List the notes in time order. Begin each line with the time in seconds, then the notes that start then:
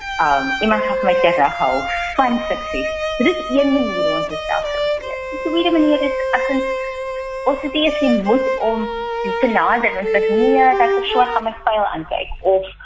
0.00 G5
0.70 C5
1.44 F5
2.15 D#5
3.57 D5
4.30 D#5
4.64 D5
5.01 C5
7.86 D5
8.25 C5
8.60 A#4
10.01 A4
10.70 G4
11.08 A4
11.24 A#4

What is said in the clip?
um iemand gaan my terughou van sukses. So dis een manier hoe ons self saboteer. Die tweede manier is as ons ons het eers die moed om te nader en sê nee, dat persoon gaan my styl aankyk of